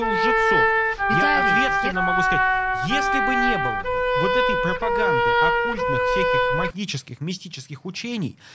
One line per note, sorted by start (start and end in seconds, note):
0.00 0.95 A4
0.98 1.93 G4
1.94 2.88 F#4
2.88 3.84 G4
3.84 4.79 B4
4.81 5.76 A#4
5.77 6.71 B4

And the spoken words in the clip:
лжецов. я Виталий, ответственно я- могу сказать, если бы не было бы вот этой пропаганды оккультных всяких магических, мистических учений